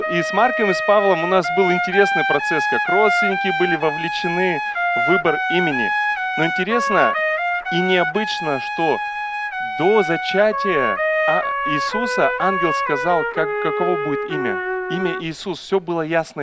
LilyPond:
\new Staff \with { instrumentName = "trumpet" } { \time 4/4 \tempo 4 = 126 dis''2. f''4 | g''4 gis''4 f''4 g''4 | gis''2 f''4 fis''4 | gis''4 fis''4 cis''4 dis''8 f''8 |
fis''4 gis''2. | fis''2 cis''4 dis''4 | cis''4 b'4 cis''4 b'8 ais'8 | gis'2 fis'2 | }